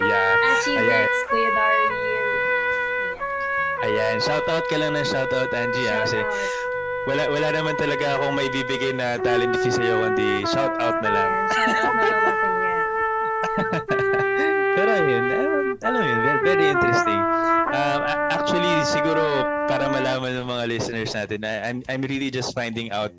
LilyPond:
\new Staff \with { instrumentName = "trumpet" } { \time 4/4 \tempo 4 = 95 ais'4 b'4 cis''4 b'4~ | b'4 cis''4 b'2~ | b'1~ | b'2~ b'8 fis'4.~ |
fis'8 e'4 a'2~ a'8~ | a'2 g'2~ | g'4 a'4 g'8 f'8 e'4 | d'1 | }